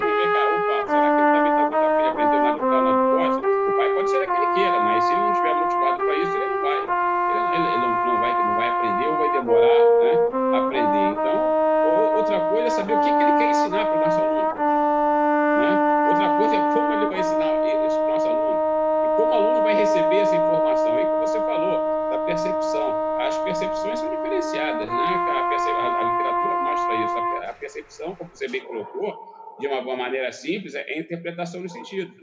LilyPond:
\new Staff \with { instrumentName = "trombone" } { \time 4/4 \tempo 4 = 70 gis'4 d'4 dis'8 d'8 c'4 | g'4 f'2 g'4 | f'2. ais4 | c'8 d'8 dis'2 d'4 |
dis'4 d'2. | dis'1~ | dis'1~ | dis'4 f'2. | }